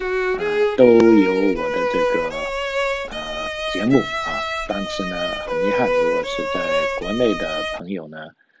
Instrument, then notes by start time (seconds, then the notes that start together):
violin
0.00 F#4
0.39 G#4
0.79 A#4
1.55 B4
2.30 C#5
3.11 D#5
3.90 E5
4.69 D#5
5.47 B4
6.23 C#5
7.01 D#5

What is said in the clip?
啊都有我的这个呃节目啊，但是呢，很遗憾，如果是在国内的朋友呢，